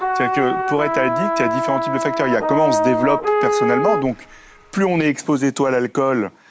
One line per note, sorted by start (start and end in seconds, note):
0.00 0.77 F#4
0.77 2.39 E4
2.41 3.22 D#4
3.24 4.05 G#4